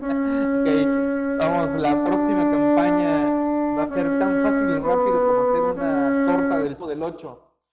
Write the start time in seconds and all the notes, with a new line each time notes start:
0.00 C#4
1.82 D4
3.89 C#4
4.81 B3
5.74 C#4